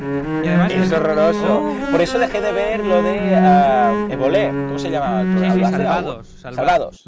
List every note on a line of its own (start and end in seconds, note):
0.00 0.23 C#3
0.23 0.45 D#3
0.45 0.67 F3
0.67 0.90 F#3
0.92 1.81 G#3
1.81 2.04 C#4
2.06 2.29 C4
2.31 2.72 A#3
2.72 3.17 G#3
3.18 3.64 F#3
3.65 4.10 G#3
4.10 5.02 C#3
5.05 5.96 F#3